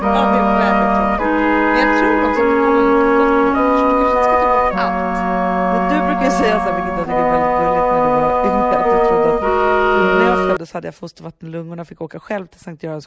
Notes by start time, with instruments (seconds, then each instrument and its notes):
0.00 bassoon G3, clarinet A#3, oboe A#4, flute D#5
1.18 bassoon G#3, clarinet D#4, oboe G#4, flute B4
2.34 bassoon A#3, clarinet C#4, flute C#5
2.94 oboe F#4
3.54 bassoon B3, flute D#5
4.12 clarinet B3
4.70 bassoon F#3, clarinet A#3, flute C#5
7.04 clarinet B3, bassoon B3, flute D#5
8.82 bassoon A#3
9.40 bassoon G#3, clarinet F#4, oboe A#4
10.00 bassoon F#3